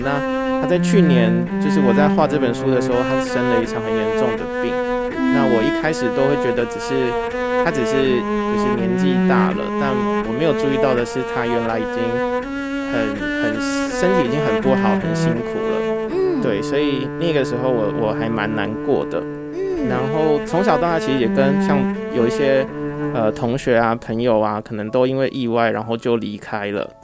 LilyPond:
\new Staff \with { instrumentName = "cello" } { \time 4/4 \tempo 4 = 82 c'4 f4 g4 c4 | c'8 b8 a4 b4 e'4 | b4 ais4 b8 a8 gis4 | fis4 gis4 a4 ais4 |
b4 cis'4 d'8 cis'8 b8 a8 | g8 e8 a4 d2~ | d2. a4 | b8 a8 g4 a4 d4 | }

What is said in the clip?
那他在去年，就是我在画这本书的时候，他生了一场很严重的病。嗯。那我一开始都会觉得只是他只是就是年纪大了，但我没有注意到的是，他原来已经很很身体已经很不好，很辛苦了。嗯，对，所以那个时候我我还蛮难过的。嗯，然后从小到大其实也跟像有一些呃同学啊、朋友啊，可能都因为意外然后就离开了。